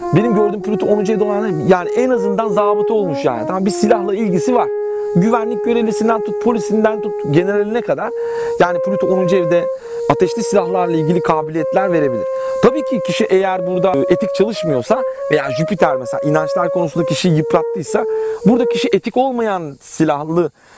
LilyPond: \new Staff \with { instrumentName = "horn" } { \time 4/4 \tempo 4 = 101 f'4 fis'2 gis'8 ais'8 | gis'4 cis'8 dis'8 f'4 gis'4~ | gis'1~ | gis'4. ais'4 c''4.~ |
c''8 ais'2. c''8~ | c''2~ c''8 cis''4.~ | cis''8 dis''8 c''8 cis''8 dis''8 c''8 cis''4~ | cis''8 c''8 ais'4 a'4 ais'4 | }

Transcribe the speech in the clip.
Benim gördüğüm Plüto 10. evde olanlar yani en azından zabıta olmuş yani. Tamam bir silahla ilgisi var güvenlik görevlisinden tut, polisinden tut, generaline kadar. Yani Pluto 10. evde ateşli silahlarla ilgili kabiliyetler verebilir. Tabii ki kişi eğer burada etik çalışmıyorsa veya Jüpiter mesela inançlar konusunda kişiyi yıprattıysa burada kişi etik olmayan silahlı